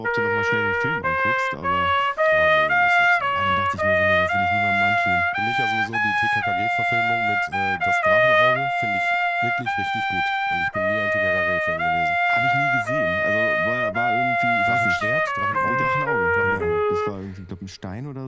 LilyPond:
\new Staff \with { instrumentName = "trumpet" } { \time 4/4 \tempo 4 = 112 ais'2 c''4 cis''4 | dis''4 f''4 cis''4 dis''4 | f''2 g''4 gis''4 | f''2 g''8 f''8 dis''4 |
f''2 g''2 | dis''2 f''2 | dis''2 f''2 | dis''8 cis''8 c''4 ais'4 gis'4 | }